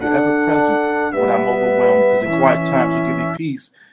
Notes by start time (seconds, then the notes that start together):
0.00 D4 A4 F#5
1.12 G3 B3 B4 E5
2.24 E3 C#4 E4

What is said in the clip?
You're ever present when I'm overwhelmed, because in quiet times you give me peace,